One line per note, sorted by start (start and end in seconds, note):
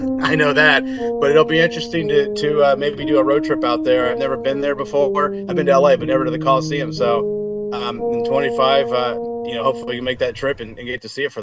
0.00 0.97 C4
0.97 1.97 A#3
1.97 2.97 G#3
3.00 4.00 D#4
4.00 4.49 A#3
4.49 4.98 G#3
4.98 5.48 G3
5.48 5.98 F3
5.98 6.96 D#3
6.96 7.96 G#3
7.98 9.98 A#3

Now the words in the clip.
I, know that, but it'll be interesting to to uh, maybe do a road trip out there. I've never been there before. I've been to LA, but never to the Coliseum. So, um, in 25, uh, you know, hopefully we can make that trip and, and get to see it for